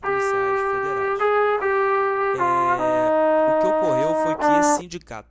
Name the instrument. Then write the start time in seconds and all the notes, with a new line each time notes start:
trombone
0.03 G4
1.19 G#4
1.60 G4
2.39 F4
2.78 D#4
4.40 D4